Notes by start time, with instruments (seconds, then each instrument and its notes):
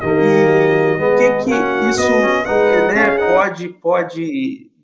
0.00 tuba D#3, trombone A#3, horn G4, trumpet D#5
0.98 tuba G#3, trombone B3, horn G#4
1.47 tuba A#3, trombone C#4, horn F#4, trumpet F#5
1.97 tuba B3, trombone B3, trumpet D#5
2.20 trombone C#4
2.43 tuba G#3, trombone D#4, horn B4, trumpet F#5
2.92 trombone C#4, tuba C#4, horn G#4, trumpet F5
3.18 trombone D#4, trumpet F#5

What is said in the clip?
e o que que isso né, pode, pode